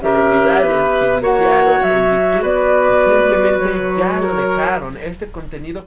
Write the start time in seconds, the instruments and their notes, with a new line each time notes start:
0.00 bassoon C#4, clarinet G4, oboe A#4, flute E5
0.60 bassoon B3, oboe B4
1.20 bassoon A#3, clarinet F#4, oboe C#5, flute F#5
1.82 bassoon F#3, flute E5
2.42 bassoon B3, oboe B4, flute D5
3.58 bassoon F#3, flute C#5
4.22 oboe A#4